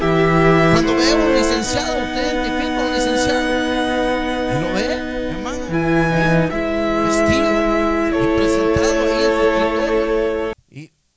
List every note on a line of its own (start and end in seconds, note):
0.00 0.83 E3
0.00 1.62 E4
0.00 0.81 G4
0.00 0.81 E5
0.82 1.63 A3
0.82 1.61 C5
0.82 5.68 F#5
1.61 5.68 B3
1.61 5.69 D#4
1.61 8.10 B4
5.68 6.49 E3
5.68 6.10 E4
5.68 6.50 G#5
6.10 6.51 D#4
6.50 8.12 G#3
6.50 10.53 E4
6.50 8.11 E5
8.11 10.53 A3
8.11 10.53 A4
8.11 10.53 C#5